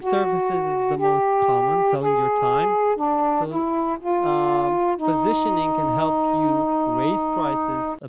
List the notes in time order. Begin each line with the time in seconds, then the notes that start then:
0.00 F#4
0.97 G4
2.00 G#4
2.96 D4
3.48 E4
3.99 F4
4.96 D#4